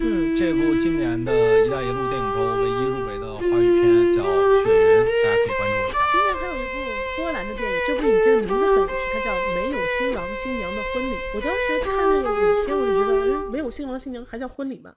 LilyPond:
\new Staff \with { instrumentName = "viola" } { \time 4/4 \tempo 4 = 142 e'2. a'4 | g'1 | f'2 g'4 a'4 | ais'4 c''4 d''4 c''4~ |
c''2 b'4 a'4 | g'4 c''2 b'4 | c''2. b'4 | g'4 gis'4 g'2 | }